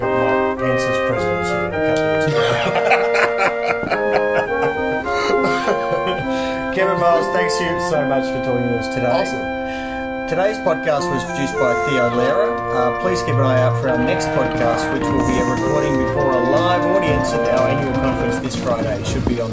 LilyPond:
<<
  \new Staff \with { instrumentName = "trumpet" } { \time 4/4 \tempo 4 = 104 c''4 dis''4 f''4 g''4 | f''2~ f''8. gis''4 g''16~ | g''8. f''4 g''2 a''16~ | a''4.~ a''16 g''2~ g''16~ |
g''2. a''8 g''8 | f''4 d''2. | g''2 ais''2 | a''2 g''2 | }
  \new Staff \with { instrumentName = "horn" } { \time 4/4 g'4 c''4. d''8 dis''4 | d''2~ d''8. c''4 ais'16~ | ais'8. gis'4 cis''4 c''4~ c''16~ | c''1~ |
c''1~ | c''4 ais'2.~ | ais'2. c''4~ | c''4 d''2 c''8 ais'8 | }
  \new Staff \with { instrumentName = "trombone" } { \time 4/4 dis'4 g'4 gis'4 ais'4~ | ais'2~ ais'8. dis'4 cis'16~ | cis'16 dis'8 f'2 e'4 f'16~ | f'4.~ f'16 e'2~ e'16~ |
e'2. f'8 e'8 | f'1 | dis'2 f'4 g'4 | f'2. e'4 | }
  \new Staff \with { instrumentName = "tuba" } { \time 4/4 c'2 f4 dis4 | ais2~ ais8. gis4 ais16~ | ais16 c'8 cis'8 c'8 ais4 c'4 f16~ | f16 g8 a8 f8 c'2~ c'16~ |
c'2. f4 | a4 ais2 ais,4 | dis4 dis'4 d'4 e'4 | f'8 e'8 d'8 c'8 ais4 c'4 | }
>>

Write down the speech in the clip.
of Mike Pence's presidency in a couple of years' time. Kevin Myles, thanks you so much for talking to us today. awesome. Today's podcast was produced by Theo Lera. Uh, please keep an eye out for our next podcast, which will be a recording before a live audience at our annual conference this Friday. It should be on